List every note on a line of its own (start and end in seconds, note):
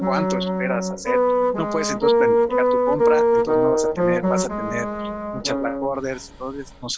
0.00 0.98 F#3
1.04 1.53 B3
1.53 2.00 G#3
2.00 2.48 A#3
2.48 2.97 B3
2.98 3.45 A#3
3.45 3.95 D#3
3.95 4.20 F3
4.21 4.46 F#3
4.48 5.43 G#3
5.43 5.93 C#3